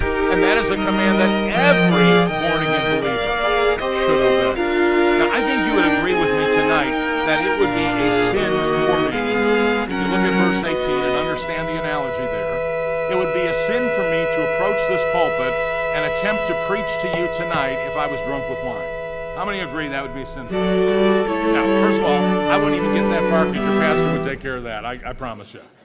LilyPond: <<
  \new Staff \with { instrumentName = "violin" } { \time 4/4 \tempo 4 = 79 ais'4 dis''4 g''8 f''8 g''4 | f''4 dis''4 f''4 g''4 | gis''4 g''4 f''4 dis''4 | f''4 fis''4 dis''4 e''4~ |
e''1~ | e''1~ | e''2. d''4 | cis''4 d''4 b'4 e''4 | }
  \new Staff \with { instrumentName = "violin" } { \time 4/4 g'4 ais'4 dis''8 d''8 dis''4 | d''4 c''4 ais'2 | gis'4 ais'4. gis'8 fis'4 | gis'4 ais'4 b'2~ |
b'1~ | b'1~ | b'2. a'4~ | a'2. g'4 | }
  \new Staff \with { instrumentName = "viola" } { \time 4/4 dis'2 ais'8 gis'8 ais'4~ | ais'8 gis'8 g'4 f'4 dis'8 d'8 | dis'2 d'4 ais4 | b4 cis'4 fis'4 gis'4~ |
gis'1~ | gis'1~ | gis'2. fis'4 | e'4 d'2 b4 | }
  \new Staff \with { instrumentName = "cello" } { \time 4/4 dis'4 g4 f4 dis4 | ais4 c'4 d'4 dis'4 | c'4 ais4 ais,4 dis4 | gis4 fis4 b4 e4~ |
e1~ | e1~ | e2. fis8 g8 | a8 g8 fis8 d8 g8 fis8 g8 e8 | }
>>